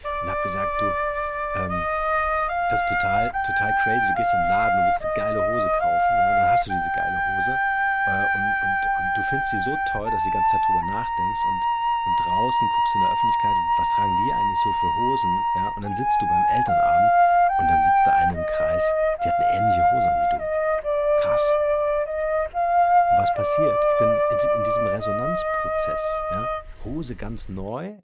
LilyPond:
\new Staff \with { instrumentName = "flute" } { \time 4/4 \tempo 4 = 72 d''2 dis''4 f''4 | g''4 f''4 dis''4 f''4 | g''1 | a''4 ais''2.~ |
ais''2. gis''4 | f''4 g''4 dis''4 f''4~ | f''8 dis''8 d''4. dis''8 f''4 | d''2 dis''2 | }